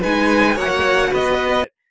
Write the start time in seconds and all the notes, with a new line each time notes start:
0.00 G#3 D#4 B4 G#5
0.54 A#3 F#4 C#5 F#5
1.10 B3 B4 D#5